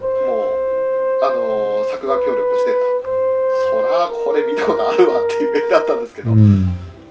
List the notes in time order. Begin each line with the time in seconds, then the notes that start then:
0.00 C5
2.06 B4
3.04 C5
4.07 A#4